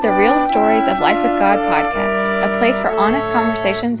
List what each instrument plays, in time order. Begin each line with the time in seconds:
0.00 bassoon B3, clarinet D4, oboe D5, flute G5
0.48 bassoon C#4, clarinet E4, oboe E5
0.96 bassoon D4, clarinet F4, flute F5
1.44 clarinet A4, oboe D5
1.91 bassoon G3, clarinet A#4, flute E5
2.86 bassoon A3, clarinet A4, oboe C#5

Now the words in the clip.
the Real Stories of Life with God podcast, a place for honest conversations